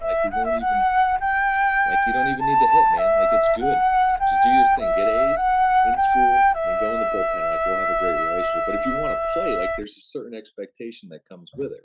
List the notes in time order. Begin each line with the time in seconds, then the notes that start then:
0.00 E5
0.30 F#5
0.44 E5
0.59 F#5
1.20 G5
2.39 A5
2.97 E5
3.58 F#5
4.19 G5
4.79 E5
5.36 F#5
5.96 G5
6.54 E5